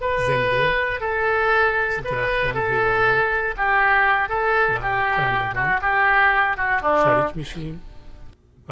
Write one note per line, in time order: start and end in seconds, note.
0.00 1.00 B4
1.00 2.01 A4
2.04 2.54 B4
2.54 3.55 A4
3.56 4.29 G4
4.29 4.79 A4
4.81 5.55 G4
5.55 5.80 F#4
5.81 6.56 G4
6.56 6.81 F#4
6.81 7.32 D4